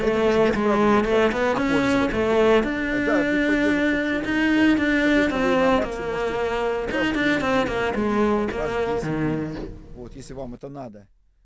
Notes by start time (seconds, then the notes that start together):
0.00 A3
0.55 G#3
1.04 A3
1.32 B3
1.56 C#4
2.11 A3
2.63 D4
4.24 D#4
4.77 D4
5.30 C4
5.82 A#3
6.91 D#4
7.14 D4
7.40 C4
7.67 A#3
7.95 G#3
8.51 A#3
9.02 D#3